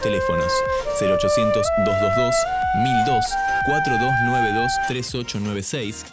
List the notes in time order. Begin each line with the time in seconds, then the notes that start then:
0.00 C5
0.84 D5
1.64 E5
2.45 F#5
3.29 G5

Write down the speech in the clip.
teléfonos 0800-222, 1002, 4292-3896